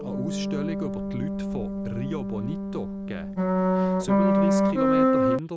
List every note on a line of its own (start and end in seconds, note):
0.00 3.36 G3
3.36 4.03 F#3
4.07 4.73 G3
4.73 5.39 C4